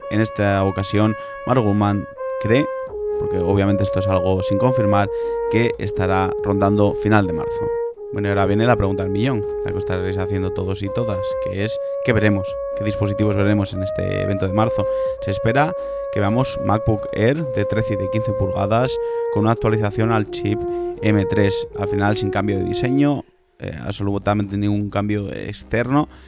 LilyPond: \new Staff \with { instrumentName = "horn" } { \time 4/4 \tempo 4 = 83 cis''2. c''4 | gis'4 cis''4 c''4 ais'4 | gis'2 ais'4 gis'4~ | gis'2. c''4 |
cis''2. dis''4 | c''4 cis''2. | c''2 ais'4 gis'8 fis'8 | f'4 ais'4 gis'8 fis'8 f'4 | }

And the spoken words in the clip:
En esta ocasión, Mark Gurman cree, porque obviamente esto es algo sin confirmar, que estará rondando final de marzo. Bueno, y ahora viene la pregunta del millón, la que estaréis haciendo todos y todas, que es ¿qué veremos? ¿Qué dispositivos veremos en este evento de marzo? Se espera que veamos MacBook Air de 13 y de 15 pulgadas con una actualización al chip M3, al final sin cambio de diseño, eh, absolutamente ningún cambio externo,